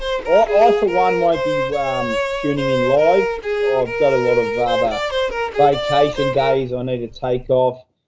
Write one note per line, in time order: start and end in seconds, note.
0.00 0.21 C5
0.25 0.46 A#4
0.46 0.87 G#4
0.87 1.29 A#4
1.33 1.72 C5
1.72 2.56 C#5
2.56 2.97 C5
2.97 3.39 A#4
3.42 3.85 G#4
3.85 4.66 A#4
4.66 4.87 C5
4.91 5.10 D5
5.10 5.30 C5
5.30 5.51 A#4
5.54 5.72 G#4
5.72 6.14 D5
6.15 6.36 C5
6.38 6.60 A#4